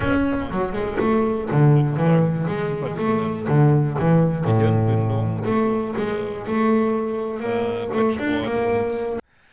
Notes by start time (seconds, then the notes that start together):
0.00 C#4
0.50 F#3
0.72 G#3
0.99 A3
1.50 D3
1.97 E3
2.47 G#3
2.97 A3
3.47 D3
3.98 E3
4.44 A2
5.45 A3
5.96 G#3
6.47 A3
7.40 A#3
7.93 A3
8.18 D4
8.44 A#3